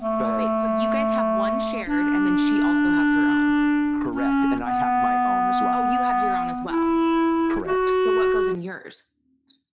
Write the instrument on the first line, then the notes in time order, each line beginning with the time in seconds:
clarinet
0.00 A3
1.86 D4
4.12 C#4
4.64 B3
6.68 E4
7.64 F#4